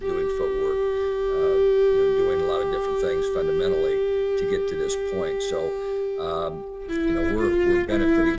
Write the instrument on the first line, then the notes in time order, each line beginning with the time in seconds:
viola
0.01 G4
6.88 E4
7.38 F4
7.89 E4